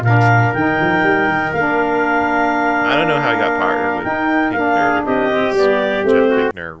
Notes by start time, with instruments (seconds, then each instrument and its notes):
0.00 tuba A#2, saxophone D4, trumpet A#4, clarinet F5
0.53 tuba D#3, saxophone D#4, clarinet G5
0.80 tuba F3
1.02 tuba G3
1.27 tuba D#3
1.52 tuba A#3, saxophone D4, clarinet F5
4.02 saxophone D#4, tuba D#4, clarinet G5
4.51 tuba A#3, saxophone D4, clarinet F5
4.80 trumpet G#4
5.04 tuba C4, trumpet G4, clarinet D#5
5.30 saxophone C4
5.51 tuba G3, saxophone B3, clarinet D5
6.03 tuba A3, saxophone C4, clarinet C5
6.29 trumpet F#4